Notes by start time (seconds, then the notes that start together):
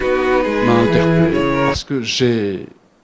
0.00 B3 D#4 F#4 B4
0.42 G#3 G#4
0.87 E3 E4
1.31 C#3 C#5
1.52 A#4